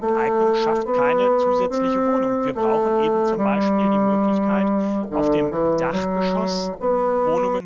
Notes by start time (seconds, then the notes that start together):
0.00 A3
0.85 B3
1.69 C4
2.54 A3
3.36 G3
5.10 D3
5.50 E3
5.92 F#3
6.80 B3